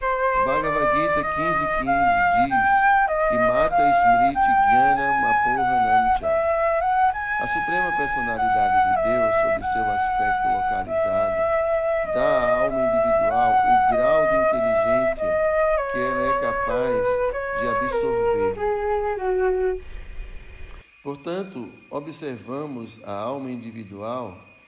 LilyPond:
\new Staff \with { instrumentName = "flute" } { \time 4/4 \tempo 4 = 97 c''4 d''4 dis''4 f''4 | g''4 dis''4 f''4 g''4 | gis''4 fis''4 e''4 fis''8 gis''8~ | gis''4. fis''4 e''4 fis''8~ |
fis''4. e''2 dis''8~ | dis''8 e''4 fis''4 dis''4 e''8~ | e''8 dis''4 cis''4. b'4 | cis''4 ais'4 gis'4 fis'4 | }